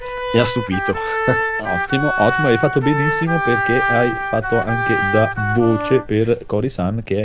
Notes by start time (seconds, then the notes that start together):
0.00 B4
0.71 G4
0.93 A4
1.64 G4
1.88 F#4
2.81 A4
3.26 G4
4.42 F#4
4.66 G4
5.35 F#4
5.59 D4